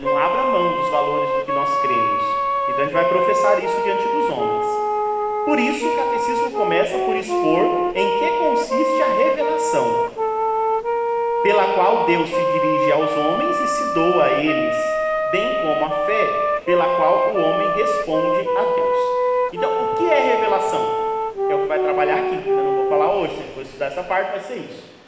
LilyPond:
\new Staff \with { instrumentName = "saxophone" } { \time 4/4 \tempo 4 = 83 c''2 cis''2 | c''4 ais'4 gis'2 | ais'4 gis'8 fis'8 f'4 ais'4 | c''4 ais'4 a'4 ais'4~ |
ais'4 c''4 d''2 | dis''2 d''4 c''4 | d''4 c''8 b'4. a'4~ | a'4. g'8 fis'4 g'4 | }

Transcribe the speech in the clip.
não abra mão dos valores do que nós cremos. Então a gente vai professar isso diante dos homens. Por isso o catecismo começa por expor em que consiste a revelação, pela qual Deus se dirige aos homens e se doa a eles, bem como a fé, pela qual o homem responde a Deus. Então, o que é revelação? É o que vai trabalhar aqui, mas não vou falar hoje, se for estudar essa parte, vai ser isso.